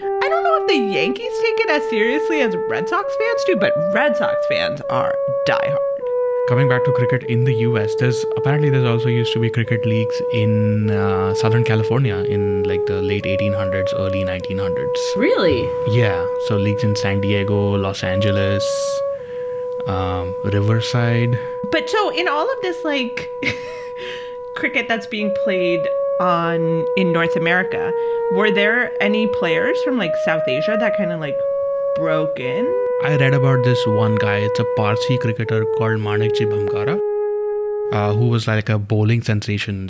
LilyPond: \new Staff \with { instrumentName = "horn" } { \time 4/4 \tempo 4 = 50 g'4 a'4. cis''8 d''4 | cis''4 b'4 a'2 | b'4 a'4 gis'4 cis''4 | b'2. cis''4 |
b'1~ | b'4 cis''4 b'4 ais'4 | b'4 dis''4 cis''4 b'4~ | b'4. a'8 gis'2 | }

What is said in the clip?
I don't know if the Yankees take it as seriously as Red Sox fans do, but Red Sox fans are diehard coming back to cricket in the US, there's apparently there's also used to be cricket leagues in uh, Southern California in like the late 1800s, early 1900s. Really? Yeah. So leagues in San Diego, Los Angeles, um, Riverside. But so in all of this like cricket that's being played on in North America, were there any players from like South Asia that kind of like broke in? I read about this one guy. It's a Parsi cricketer called Manikji Bhamkara, uh, who was like a bowling sensation.